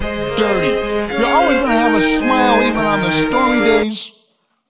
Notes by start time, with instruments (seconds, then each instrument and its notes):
0.00 cello G#3, viola G#4, violin C5 D#5
0.27 cello A#3
0.55 cello C4
0.81 cello G#3
1.08 cello C#4, violin C#5 F5
1.37 violin C5
1.64 cello D#4, viola D#4, violin A#4 G5
2.19 cello G#3, violin C5 G#5
2.73 cello D#3, violin A#4 G5
3.30 cello A#3, viola D4, violin F5
3.57 violin G#4